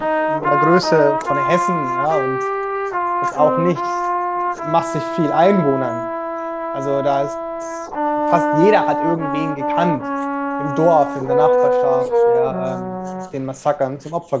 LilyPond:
\new Staff \with { instrumentName = "trombone" } { \time 4/4 \tempo 4 = 144 dis'4 f'4 dis'4 f'4~ | f'4 g'2 f'4 | c'4 f'2 e'4~ | e'1~ |
e'2. d'4~ | d'2 cis'4 d'4 | cis'2. b4~ | b4 ais4 fis2 | }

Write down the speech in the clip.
einer Größe von Hessen, ja, und jetzt auch nicht massig viel Einwohnern. Also da ist fast jeder hat irgendwen gekannt im Dorf, in der Nachbarschaft, der ähm, den Massakern zum Opfer